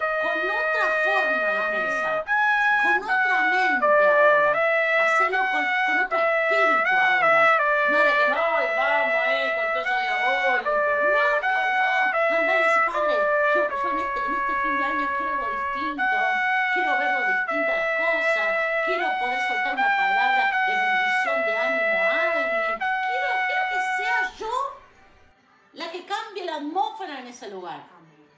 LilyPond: \new Staff \with { instrumentName = "trumpet" } { \time 4/4 \tempo 4 = 79 dis''2. gis''4 | fis''4 d''4 e''4 fis''4 | e''4 fis''8 e''8 d''4 e''4~ | e''4 fis''4 d''4 fis''4 |
e''4 d''4 cis''2~ | cis''4 fis''2 e''4~ | e''4 fis''4 g''4 fis''4 | e''2 fis''2 | }